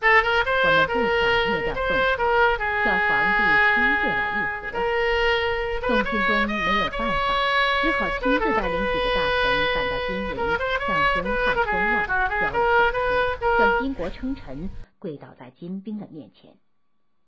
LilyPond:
\new Staff \with { instrumentName = "oboe" } { \time 4/4 \tempo 4 = 139 a'8 ais'8 c''4 ais'2 | c''4 ais'4 gis'2~ | gis'2. ais'4~ | ais'4. b'8 cis''4 dis''4 |
cis''2. b'8 a'8 | b'1 | ais'8 c''8 cis''4 b'8. ais'16 gis'4 | fis'8 gis'8 ais'4 b'4 ais'4 | }